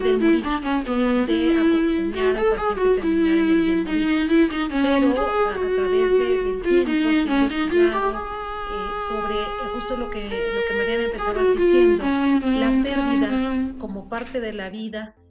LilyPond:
\new Staff \with { instrumentName = "viola" } { \time 4/4 \tempo 4 = 140 fis'8 e'8 d'8 cis'8 b4 e'4~ | e'4 fis'8 a'8 gis'8 fis'8 e'4~ | e'4 dis'4 e'8 dis'8 cis'4 | gis'4 fis'2~ fis'8 f'8 |
dis'4 cis'8 dis'8 f'8 g'8 gis'4~ | gis'1 | ais'2 gis'8 fis'8 f'4 | cis'4 c'4 cis'4 c'4 | }